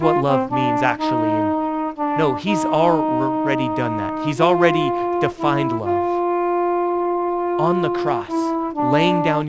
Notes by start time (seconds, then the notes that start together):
0.00 F4
0.25 C4
0.48 D4
0.97 D#4
1.94 D4
2.43 D#4
4.35 F4
5.35 E4
5.80 F4
8.25 E4
8.73 D4